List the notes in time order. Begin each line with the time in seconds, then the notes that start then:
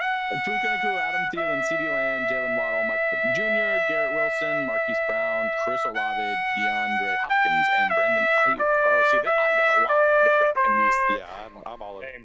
0.00 F#5
1.36 E5
5.94 F#5
7.29 G5
7.89 E5
8.58 D5
9.25 E5
9.88 D5
10.55 C5